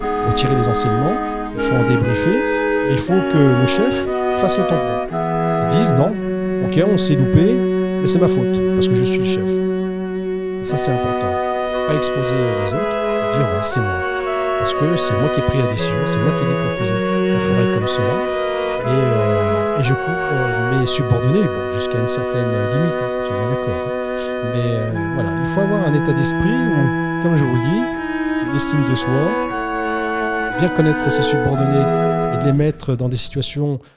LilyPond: <<
  \new Staff \with { instrumentName = "clarinet" } { \time 4/4 \tempo 4 = 59 gis'4. ais'8 b'4 cis''4 | dis''4 e''4 cis''2~ | cis''2~ cis''8 dis''4.~ | dis''8 e''4 fis''8 e''8 dis''4 cis''8~ |
cis''4. dis''4 e''4 fis''8~ | fis''8 dis''2.~ dis''8~ | dis''8 gis''2.~ gis''8~ | gis''4 fis''2 e''4 | }
  \new Staff \with { instrumentName = "viola" } { \time 4/4 dis'2 gis'4 fis'4~ | fis'4 gis'4 fis'2~ | fis'2.~ fis'8 b'8~ | b'4. cis''4. b'4~ |
b'8 ais'4 b'2 cis''8~ | cis''8 b'2.~ b'8~ | b'1 | cis''2 b'8 a'8 gis'4 | }
  \new Staff \with { instrumentName = "clarinet" } { \time 4/4 b4. cis'8 dis'4 cis'4 | b8 ais8 b4 ais2~ | ais2~ ais8 b4 fis'8~ | fis'8 gis'4 fis'2 gis'8~ |
gis'8 fis'2 gis'4 fis'8~ | fis'1~ | fis'8 e'2.~ e'8~ | e'2 dis'4 b4 | }
  \new Staff \with { instrumentName = "cello" } { \time 4/4 gis2. ais4 | b4 e4 fis2~ | fis2~ fis8 b4. | ais8 gis4 ais4 b4 e8~ |
e8 fis4 b8 ais8 gis4 ais8~ | ais8 b2.~ b8~ | b8 e2~ e8 e'8 dis'8 | cis'8 b8 a4 b4 e4 | }
>>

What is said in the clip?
Il faut tirer les enseignements il faut en débriefer, mais il faut que le chef fasse le tampon et dise non, ok, on s'est loupé, mais c'est ma faute, parce que je suis le chef. Et ça, c'est important. Pas exposer les autres, de dire voilà, c'est moi. Parce que c'est moi qui ai pris la décision, c'est moi qui ai dit qu'on ferait comme cela. Et, euh, je couvre mes subordonnés, bon, jusqu'à une certaine limite, hein, qu'on soit bien d'accord. Hein. Mais euh, voilà, il faut avoir un état d'esprit où, comme je vous le dis, une estime de soi, bien connaître ses subordonnés et de les mettre dans des situations